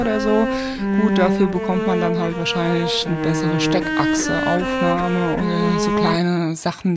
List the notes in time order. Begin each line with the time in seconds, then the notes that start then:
0.00 C4
0.77 G3
1.54 A3
2.30 A#3
3.05 D#3
3.82 D#4
4.22 D4
4.60 C4
4.99 A#3
5.39 G#3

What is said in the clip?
oder so. Gut, dafür bekommt man dann halt wahrscheinlich eine bessere Steckachse, Aufnahme oder so kleine Sachen,